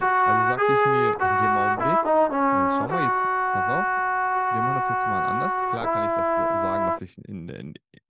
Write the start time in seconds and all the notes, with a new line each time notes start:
0.00 F#4
0.57 G#4
1.20 F#4
1.79 E4
2.04 D#4
2.30 C#4
2.90 F#4
5.83 E4